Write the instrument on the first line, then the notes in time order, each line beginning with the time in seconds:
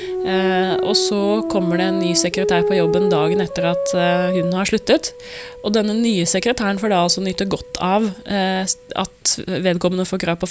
horn
0.00 F#4
1.16 E4
2.31 G#4
3.47 C#5
4.62 B4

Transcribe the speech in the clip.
Uh, og så kommer det en ny sekretær på jobben dagen etter at uh, hun har sluttet. Og denne nye sekretæren får da altså nyte godt av at vedkommende får krav på